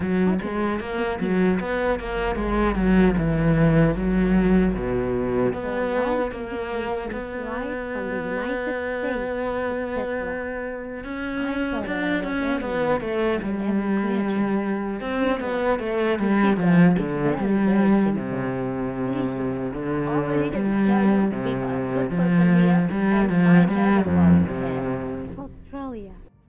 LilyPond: \new Staff \with { instrumentName = "cello" } { \time 4/4 \tempo 4 = 76 fis8 gis8 ais8 fis8 b8 ais8 gis8 fis8 | e4 fis4 b,4 b4 | ais4 b2.~ | b2 cis'4 d'8 cis'8 |
b8 a8 g2 c'8 b8 | a8 g8 f8 d8 g4 c4~ | c4 d4 g4 c4 | f4 g8 f8 g8 f,8 c4 | }